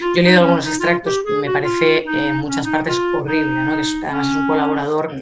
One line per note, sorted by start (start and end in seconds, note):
0.00 0.19 F4
0.23 0.39 D#4
0.39 0.59 C#4
0.62 0.78 D#4
0.78 0.99 F4
1.04 1.24 G4
1.24 1.44 G#4
1.44 1.61 F#4
1.61 2.02 F4
2.03 2.44 D#4
2.45 2.62 C#4
2.62 2.83 D#4
2.85 3.24 F4
3.24 4.05 D#4
4.09 4.85 C#4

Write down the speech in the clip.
Yo he leído algunos extractos, me parece en muchas partes horrible, ¿no? Que además es un colaborador, mm.